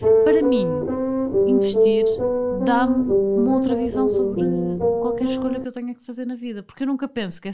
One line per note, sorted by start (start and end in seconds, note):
0.01 0.42 A3
0.42 0.85 B3
0.87 1.30 C4
1.32 1.73 G3
1.73 2.16 A3
2.18 2.59 B3
2.59 3.03 C4
3.08 3.48 G3
3.48 3.68 C4
3.68 3.90 A#3
3.92 4.12 G#3
4.12 4.34 G3
4.36 4.79 F3
4.80 5.19 A#3
5.19 5.63 C4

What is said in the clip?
Para mim, investir dá-me uma outra visão sobre qualquer escolha que eu tenha que fazer na vida, porque eu nunca penso que é